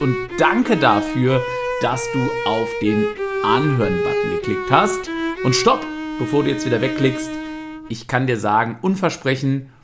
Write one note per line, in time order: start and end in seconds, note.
0.00 0.28 F#4
0.30 0.61 F4
0.63 1.26 D#4
1.28 1.90 B4
1.90 2.84 A#4
2.84 3.16 G#4
3.17 3.79 G4
3.79 4.42 G#4
4.42 5.05 F#4
5.06 5.36 E4
5.36 5.68 F#4
5.70 7.91 D#4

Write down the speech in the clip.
Und danke dafür, dass du auf den Anhören-Button geklickt hast. Und stopp, bevor du jetzt wieder wegklickst ich kann dir sagen und versprechen,